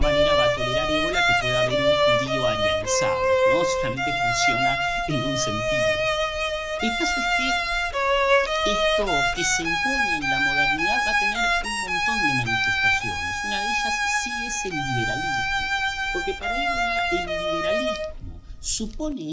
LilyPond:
\new Staff \with { instrumentName = "violin" } { \time 4/4 \tempo 4 = 106 d''4 dis''4 f''8 dis''8 d''4 | dis''4 c''2 f''4~ | f''4 dis''2. | f''2 cis''4 dis''4 |
f''8 fis''8 gis''4 g''4 gis''4 | f''8 ais''8 gis''4 g''4 gis''4~ | gis''2 g''2~ | g''4 f''4. dis''4. | }